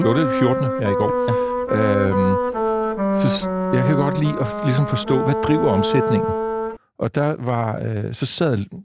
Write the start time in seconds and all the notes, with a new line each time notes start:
0.00 C4
0.83 B3
1.66 C4
2.09 B3
2.53 A3
2.96 G3
3.40 F#3
4.23 G#3
5.05 A3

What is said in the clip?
Jo, det er 14. Ja, i går. Ja. Øhm, så jeg kan godt lide at ligesom forstå, hvad driver omsætningen. Og der var, øh, så sad